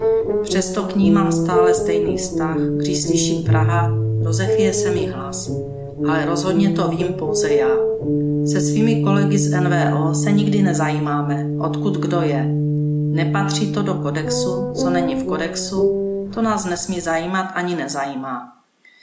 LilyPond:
\new Staff \with { instrumentName = "tuba" } { \time 4/4 \tempo 4 = 118 a8 gis8 fis4 e4 a8 gis8 | fis8 e8 d4 e8. a,4~ a,16~ | a,8. a8 gis8 fis4 cis4 d16~ | d8. e4 fis8 gis8 a4 d16~ |
d1~ | d1~ | d1 | b4 c'4 fis4 g4 | }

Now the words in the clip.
Přesto k ní mám stále stejný vztah, když slyším Praha, rozechvěje se mi hlas. Ale rozhodně to vím pouze já. Se svými kolegy z NVO se nikdy nezajímáme, odkud kdo je. Nepatří to do kodexu, co není v kodexu, to nás nesmí zajímat ani nezajímá.